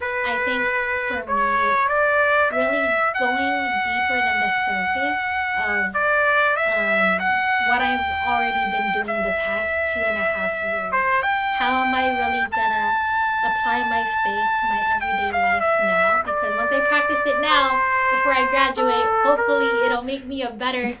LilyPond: \new Staff \with { instrumentName = "trumpet" } { \time 4/4 \tempo 4 = 96 b'2 cis''4 d''4 | e''4 fis''2.~ | fis''4. d''4 e''4 fis''8~ | fis''8 g''2 e''4.~ |
e''4. c''8 g''2 | a''1 | g''8 f''8 e''4 d''2 | c''2 a'4 ais'4 | }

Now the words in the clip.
I think for me, it's really going deeper than the surface of um, what I've already been doing the past two and a half years. How am I really gonna apply my faith to my everyday life now? Because once I practice it now, before I graduate, hopefully it'll make me a better